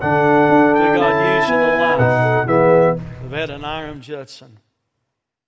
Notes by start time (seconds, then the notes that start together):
0.00 D3 D4 A4 F#5
0.48 D4
0.74 G5
0.97 C#4 E4 A5
1.46 B3 B4 G#5
1.97 B2 D#4 F#5
2.22 A4
2.45 E3 B3 G#4 E5